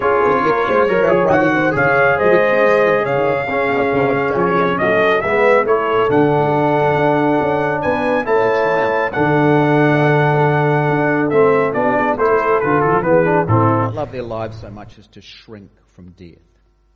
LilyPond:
<<
  \new Staff \with { instrumentName = "trumpet" } { \time 4/4 \tempo 4 = 138 cis''2. fis''4 | f''4 dis''2 f''4~ | f''2 cis''4 dis''4 | e''4 cis''4 fis''2~ |
fis''2 gis''4 a''4~ | a''4 fis''2.~ | fis''2 e''4 d''4 | c''4 b'8 a'8 b'4 a'4 | }
  \new Staff \with { instrumentName = "horn" } { \time 4/4 gis'4 ais'8 c''8 cis''4. c''8 | cis''4 c''2 cis''4 | gis'2. a'4 | b'4 a'2.~ |
a'2 b'4 cis''4~ | cis''4 a'2.~ | a'2.~ a'8 gis'8 | a'2 gis'4 e'4 | }
  \new Staff \with { instrumentName = "trombone" } { \time 4/4 f'2 ais'8 gis'8 fis'4 | gis'1 | cis'1 | b4 e'4 d'2~ |
d'2. e'4~ | e'4 d'2.~ | d'2 c'4 d'4 | e'4 f'4 b8 d'8 c'4 | }
  \new Staff \with { instrumentName = "tuba" } { \time 4/4 cis'8 c'8 ais8 gis8 fis8 f8 dis4 | cis4 gis2 cis4 | cis'4 cis4 f4 fis4 | gis4 a4 d2 |
d'4 cis'4 b4 a4~ | a4 d2.~ | d4 d'4 a4 b4 | a4 d8 e16 f16 e4 a,4 | }
>>